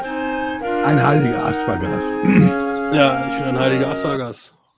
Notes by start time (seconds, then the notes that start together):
0.00 C4 D#4 C5 G#5
0.60 D4 F4 A#4 F5
1.19 D#4 F#5
1.81 C4 G#4 G#5
2.39 C#4 F5
2.99 A#3 A#4
3.58 F#3 D#5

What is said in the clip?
ich. Ein heiliger Aspergas. Ja, ich bin ein heiliger Assagas